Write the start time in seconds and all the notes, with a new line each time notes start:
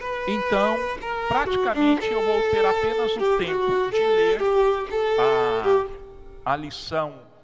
0.00 B4
1.01 A#4
1.46 F#4
1.74 D4
2.00 A4
3.19 G4
3.47 F#4
3.91 A4
4.39 G4
4.90 A4
5.62 G4